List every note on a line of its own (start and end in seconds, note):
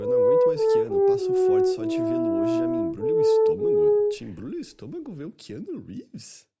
0.00 0.55 B4
0.55 0.85 A4
0.89 1.17 G4
1.17 1.76 F#4
1.76 2.96 E4
2.99 3.57 A4
3.57 4.17 G#4